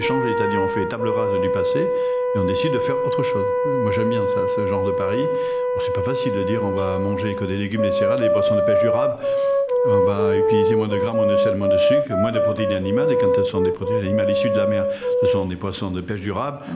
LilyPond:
\new Staff \with { instrumentName = "horn" } { \time 4/4 \tempo 4 = 124 ais'2 b'2~ | b'1~ | b'1~ | b'1 |
cis''4 d''2 cis''4 | b'4 a'4. b'8 cis''4 | d''4 e''8 d''8 cis''8 b'4. | a'8 b'8 cis''2 b'4 | }